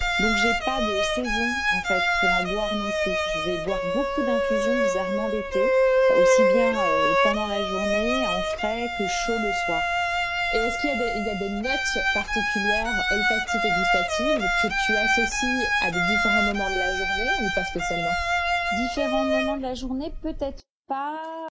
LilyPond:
\new Staff \with { instrumentName = "violin" } { \time 4/4 \tempo 4 = 98 f''4 dis''4 gis''4 f''4 | dis''2 cis''2~ | cis''4 c''2 cis''4 | dis''2 f''2~ |
f''2. g''4 | gis''4 fis''4 f''4 dis''8 f''8 | g''4 gis''4 f''4 g''4~ | g''4 f''2 dis''4 | }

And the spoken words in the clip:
Donc j'ai pas de saison en fait pour en boire non plus. Je vais boire beaucoup d'infusions bizarrement l'été, aussi bien euh, pendant la journée en frais que chaud le soir. Et est-ce qu'il y a des, il y a des notes particulières olfactives et gustatives que tu associes à des différents moments de la journée ou pas spécialement? Différents moments de la journée, peut-être pas.